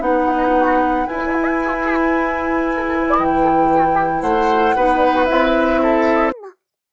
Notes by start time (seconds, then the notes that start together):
0.00 B3 D#4 B4 F#5
1.06 E4 G#5
3.19 E3 G5
4.21 A3 C5 F#5
4.76 B3 D#4 B4
5.25 C4 E4 E5
5.82 A4